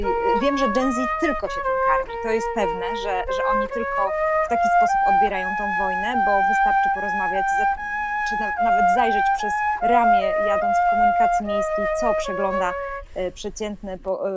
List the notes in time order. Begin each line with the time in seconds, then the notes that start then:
0.03 A#4
0.40 C#5
0.81 D#5
1.46 C#5
1.63 C5
2.07 A#4
3.27 C5
3.70 C#5
4.06 D#5
4.48 F5
4.88 G5
5.31 G#5
6.13 G5
6.94 G#5
7.34 G5
7.76 G#5
8.56 F5
8.96 G5
9.37 G#5
9.80 F5
10.20 D#5
10.61 F5
11.43 D#5
12.23 C#5